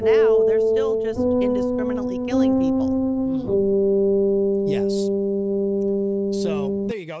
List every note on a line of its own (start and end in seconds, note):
0.00 1.15 A3
1.16 2.30 B3
2.30 3.46 C4
3.46 6.91 G3